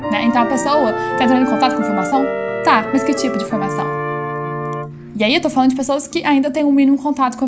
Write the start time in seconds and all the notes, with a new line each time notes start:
0.00 D4 F4 D5 A#5
0.35 E4 G4
0.70 F4 A4 F5 A5
1.07 C5
1.41 D4 D5 G5
1.79 F5
2.11 G3 A#4 E5
2.82 A3 A4 C#5
3.15 G4
3.48 D3 F4 A4 D5